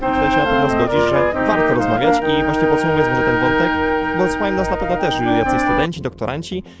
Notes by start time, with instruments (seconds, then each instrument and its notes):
0.00 bassoon C4, clarinet D#4, oboe C5, flute G5
0.42 bassoon A3, clarinet C4, flute F5
0.67 flute D#5
0.87 bassoon A#3, clarinet F4, oboe A#4, flute D5
1.12 bassoon B3, oboe G#4
1.30 bassoon C4, clarinet D#4, oboe G4, flute D#5
1.54 bassoon A#3
1.77 bassoon G#3, oboe C5, flute F5
1.98 bassoon A#3, clarinet D4, oboe A#4
2.20 bassoon D#3, clarinet D#4, flute G5
4.55 bassoon D#4
4.79 flute F5
4.97 flute G5
5.23 bassoon D4
5.43 bassoon C4, clarinet D4, oboe D5
5.65 bassoon B3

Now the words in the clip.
I tutaj się na pewno zgodzisz, że warto rozmawiać i właśnie podsumowując może ten wątek, bo słuchają nas na pewno też jacyś studenci, doktoranci,